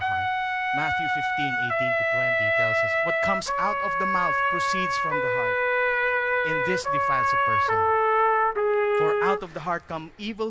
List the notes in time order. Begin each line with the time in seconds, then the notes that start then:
0.00 F#5
1.69 E5
3.46 C#5
5.10 B4
6.84 C#5
7.68 A4
8.56 G#4